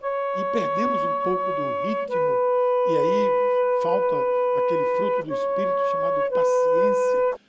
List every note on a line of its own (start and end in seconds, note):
0.00 2.08 C#5
2.08 5.23 B4
5.27 6.29 C#5
6.29 7.34 B4